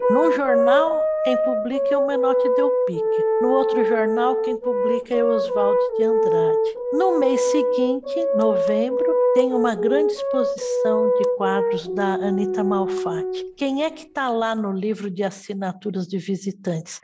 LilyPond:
\new Staff \with { instrumentName = "horn" } { \time 4/4 \tempo 4 = 142 b'4 cis''4 dis''2 | cis''4 b'2 a'4~ | a'2. b'4 | cis''4 b'4 a'2 |
b'2. cis''4~ | cis''4 b'4. a'8 gis'4 | cis''4 b'2 ais'4 | fis'1 | }